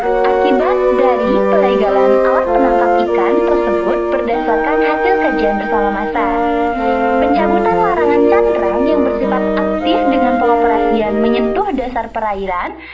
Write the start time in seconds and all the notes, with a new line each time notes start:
0.00 A#3 F#4 C#5 F#5
0.59 B3 B4 D5
1.20 G3 G4
1.84 C4 C5 D#5
2.44 A3 F4 F5
3.05 A#3 A#4 D5
4.30 D#3 D#4 G5
6.13 A#3 D4 F5
6.72 A3 C4 C5
7.34 G3 F4 A4
7.69 F3
7.94 A#3 A#4 D5
8.91 G#3
9.19 G3 D#4 D#5
9.79 G#3 C5 F5
10.40 A#3 D4 A#4
10.71 G#4
10.99 D#3 A#3 D#5
11.06 G4